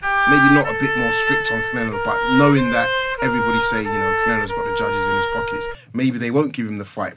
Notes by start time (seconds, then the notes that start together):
0.01 G4
0.63 A4
1.91 A#4
2.56 C5
3.17 A#4
3.84 A4
4.48 A#4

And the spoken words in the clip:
maybe not a bit more strict on Canelo, but knowing that everybody's saying, you know, Canelo's got the judges in his pockets, maybe they won't give him the fight.